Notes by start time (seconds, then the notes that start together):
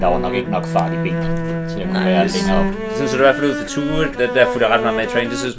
0.00 B2
0.43 E3
1.83 F#3
2.29 G3
2.73 A3
3.20 D4
3.67 C#4
4.14 B3
4.59 A3
5.04 B3
5.25 C#4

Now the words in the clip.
der var nok ikke nok fart i benene til at kunne Nej. være Det- længere op. Det synes jeg i hvert fald ud for Tue, der, der fulgte jeg ret meget med i train. Det synes